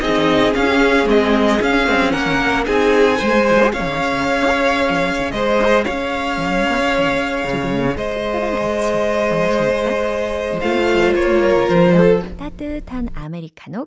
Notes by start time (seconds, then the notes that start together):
0.00 C4 D#4 G#4 D#5
0.53 C#4 F5
1.06 G#3 C4 D#5
1.61 C#4 F5
1.87 C4
2.11 A#3 A#4 F#5
2.66 C4 D#4 G#4 G#5
3.18 G#3 G#4 C5
3.72 C#4 C#5 F5
5.31 G#3 C5 D#5
5.84 C#4 C#5 F5
7.44 C#3
7.95 G#3 C5 D#5
10.60 A3 F4 F5
11.14 A#3 C#5
11.40 A#4
11.69 F3 C5
11.97 A4